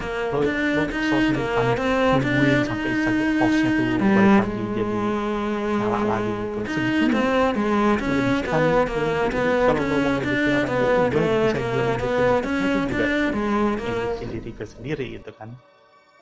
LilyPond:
\new Staff \with { instrumentName = "cello" } { \time 4/4 \tempo 4 = 135 ais4 d'4 dis'4 ais4 | c'4 d'4 dis'2~ | dis'4 g4 gis2~ | gis2. dis'4 |
c'4 gis4 cis'4 b4 | ais4 b4 cis'4 d'4 | b4 a4 ais4 b4 | cis'4 d'4 gis4 ais4 | }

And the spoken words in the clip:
Lo lo kesel sendiri panik. Nungguin sampai Instagram pause-nya tuh balik lagi jadi nyala lagi gitu. Segitunya menyedihkan gitu. Jadi kalau lo mau ngejekin orang gitu gue misalnya gue ngejekin mereka sebenarnya gue juga ngejekin diri gue sendiri gitu kan.